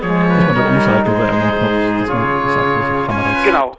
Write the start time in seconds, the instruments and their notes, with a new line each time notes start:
0.00 cello F3, trumpet G#4, oboe C#5
0.07 trombone G#3
0.29 trumpet B4
0.54 cello G3, trombone D#4, trumpet A#4
1.05 cello G#3, trumpet G#4, oboe C5
1.56 cello G#2
2.07 cello C#3, trombone F4, oboe C#5
3.09 cello C#4, trumpet C#5, oboe G#5
3.34 trumpet B4